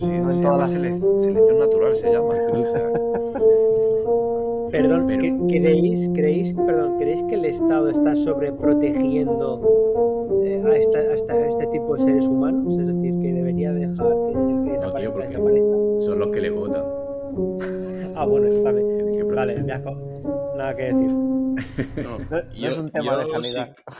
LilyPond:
\new Staff \with { instrumentName = "tuba" } { \time 4/4 \tempo 4 = 89 f4. g8 a4 ais4~ | ais4 a4 ais4 c'4 | f4.~ f16 f'4. e'8 d'16~ | d'16 cis'8 d'8 c'8 ais8 a8 ais8 g8 a16~ |
a8. ais4 c'4 f4~ f16~ | f8. ais8 c'8 cis'4 gis4~ gis16~ | gis8. cis'4 fis4~ fis16 gis4~ | gis4 cis4 cis'4 c'4 | }